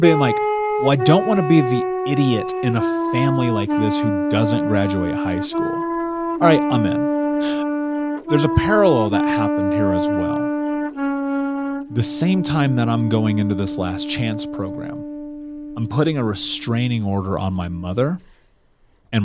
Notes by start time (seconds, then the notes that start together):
0.00 G#4
0.95 F#4
2.74 E4
3.65 D4
5.48 E4
6.38 D4
8.24 E4
9.09 D4
10.93 C#4
11.82 D4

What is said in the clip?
being like, well, I don't want to be the idiot in a family like this who doesn't graduate high school. All right, I'm in. There's a parallel that happened here as well. The same time that I'm going into this last chance program, I'm putting a restraining order on my mother and